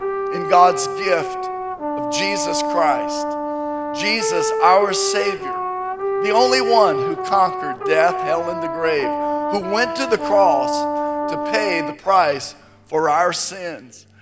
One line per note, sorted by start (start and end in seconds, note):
0.00 1.19 G4
1.19 1.78 F#4
1.78 4.18 D4
4.18 4.78 A4
4.78 5.38 G4
5.39 5.98 F#4
5.98 7.16 G4
7.16 7.76 F#4
7.80 8.08 G4
8.08 8.37 F#4
8.37 8.97 E4
9.01 9.60 D4
9.60 10.17 E4
10.17 11.97 D4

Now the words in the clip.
in God's gift of Jesus Christ, Jesus, our Savior, the only one who conquered death, hell, and the grave, who went to the cross to pay the price for our sins.